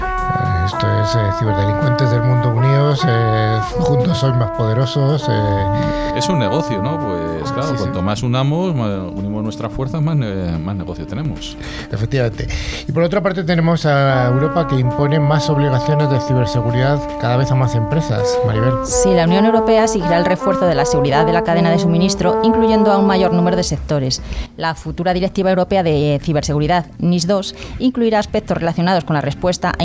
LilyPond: \new Staff \with { instrumentName = "trombone" } { \time 4/4 \tempo 4 = 81 fis'4 e'4 d'4. e'8 | fis'4 b8 e'4. d'4~ | d'2 cis'4 d'4~ | d'1~ |
d'2. cis'4 | d'1~ | d'8 b8 c'8 b8 a4 d'8 c'8 | b8 a8 g4 a2 | }